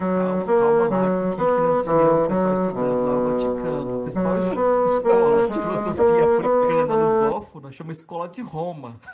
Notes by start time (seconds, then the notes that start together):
0.00 F#3
0.46 A#3
0.89 F#3
1.37 B3
1.85 E3
2.28 F#3
2.73 B2
4.14 F#3
4.54 B3
5.03 A#3
5.48 G#3
5.97 A#3
6.41 B3
6.87 A3